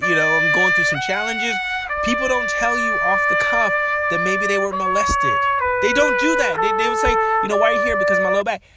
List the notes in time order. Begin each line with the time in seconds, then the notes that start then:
0.01 D5
0.94 F#5
1.88 D5
4.71 C#5
5.60 B4
6.56 A4
7.50 D5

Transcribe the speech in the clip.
you know i'm going through some challenges people don't tell you off the cuff that maybe they were molested they don't do that. They, they would say, you know, why are you here? Because my low back.